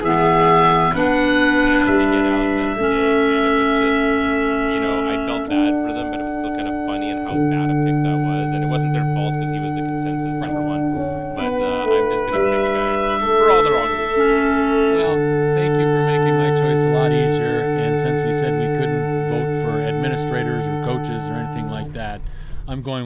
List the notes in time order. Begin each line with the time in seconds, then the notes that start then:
0.00 E3 B3 G#4 E5
0.92 B3 D4 B4 F#5
1.86 G3 E5
2.74 A3 C#4 A4
5.47 D4 F#5
7.31 D3
10.47 D4
10.95 C#4
11.38 B3 B4
11.84 A3
12.32 G3 E5
13.20 A3 A4
14.15 C#4
15.02 D3 D4 F#5